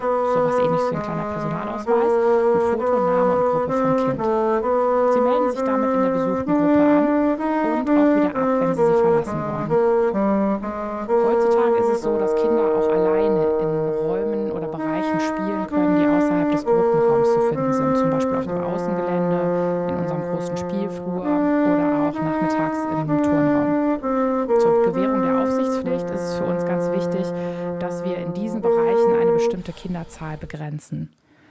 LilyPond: \new Staff \with { instrumentName = "bassoon" } { \time 4/4 \tempo 4 = 65 b4 gis4 ais4 b4 | c'8 a8 b4 c'4 d'4 | dis'8 d'8 c'8 ais8 gis8 ais8 g8 gis8 | ais4 dis2. |
dis'4 d'4 ais4 c'4 | f2. d'4 | dis'4 d'4 c'8 ais8 c'4 | f2. ais4 | }